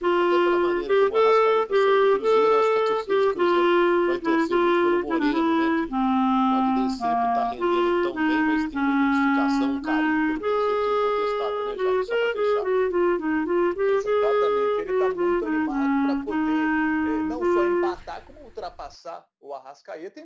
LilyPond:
\new Staff \with { instrumentName = "clarinet" } { \time 4/4 \tempo 4 = 107 f'4. g'8 a'4 g'4 | a'4. g'8 f'4. e'8 | f'4 e'16 d'16 e'4 c'4.~ | c'8 ais4 f'4 dis'4 cis'8~ |
cis'4. dis'4 gis'4.~ | gis'4 fis'8 ais'8 gis'8 fis'8 f'8 dis'8 | f'8 g'8 gis'4. fis'8 f'8 dis'8 | cis'4 dis'2 f'4 | }